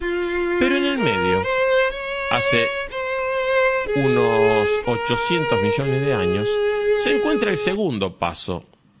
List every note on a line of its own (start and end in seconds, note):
0.00 0.96 F4
0.96 1.43 A#4
1.43 1.90 C5
1.90 2.87 C#5
2.91 3.86 C5
3.86 4.83 G#4
4.83 5.80 A#4
5.82 7.75 G#4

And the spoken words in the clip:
Pero en el medio, hace unos 800 millones de años, se encuentra el segundo paso,